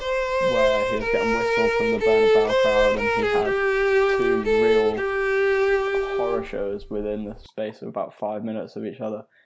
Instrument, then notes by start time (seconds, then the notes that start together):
violin
0.00 C5
0.99 A#4
2.00 A4
2.47 C5
2.98 A#4
3.22 G#4
3.45 G4
4.45 A4
4.97 G4